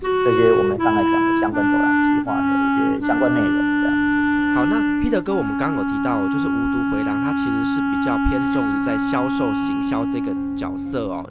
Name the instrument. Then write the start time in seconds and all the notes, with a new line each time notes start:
clarinet
0.01 F#4
0.76 E4
1.51 D4
2.25 C#4
2.99 D4
5.25 C#4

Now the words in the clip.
这些我们刚才讲的香氛走廊计划的一些相关内容，这样子。好，那 Peter 哥，我们刚刚有提到，就是无毒回廊，它其实是比较偏重于在销售行销这个角色哦。